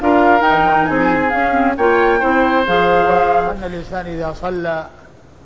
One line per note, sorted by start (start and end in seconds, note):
0.00 0.41 D4
0.00 0.39 F4
0.00 0.89 A#4
0.00 0.41 F5
0.39 1.28 D#4
0.39 0.85 D#4
0.39 0.84 G5
0.84 1.32 C4
0.84 1.76 G#4
0.84 1.29 G#5
1.29 1.77 C#4
1.29 1.51 C#4
1.29 1.74 F5
1.51 1.74 C4
1.76 2.22 A#3
1.76 2.19 F4
1.76 2.19 C#5
1.76 2.65 G5
2.19 2.66 C4
2.19 2.64 E4
2.19 3.52 C5
2.66 3.56 F3
2.66 3.55 G#4
2.66 3.55 F5